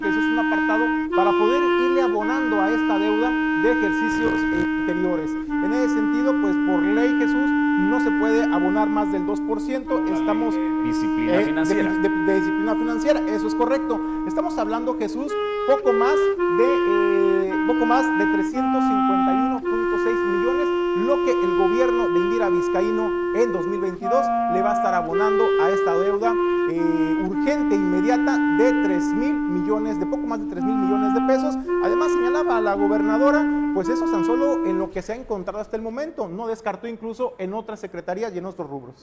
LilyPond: \new Staff \with { instrumentName = "clarinet" } { \time 4/4 \tempo 4 = 55 dis'4 f'4 dis'2~ | dis'4 d'2.~ | d'4 dis'2.~ | dis'2 gis'8 g'8 f'4 |
dis'4 c'4 f'2~ | f'2 ais4 g'4 | f'8 dis'8 d'2. | c'4 f'4 d'4 e'4 | }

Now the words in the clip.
que eso es un apartado para poder irle abonando a esta deuda de ejercicios eh, anteriores. En ese sentido, pues por ley Jesús no se puede abonar más del 2%. Estamos de disciplina financiera. De, de, disciplina financiera, eso es correcto. Estamos hablando Jesús poco más de eh, poco más de 351.6 millones, lo que el gobierno de Indira Vizcaíno en 2022 le va a estar abonando a esta deuda eh, urgente, inmediata, de 3 mil millones, de poco más de 3 mil millones de pesos. Además, señalaba a la gobernadora, pues eso tan solo en lo que se ha encontrado hasta el momento, no descartó incluso en otras secretarías y en otros rubros.